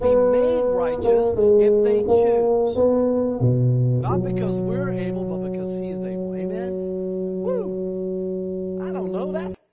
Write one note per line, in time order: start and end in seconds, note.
0.01 1.03 B3
1.04 1.35 A#3
1.35 2.03 G#3
2.07 2.75 A#3
2.75 3.40 B3
3.40 4.08 B2
4.09 9.55 F#3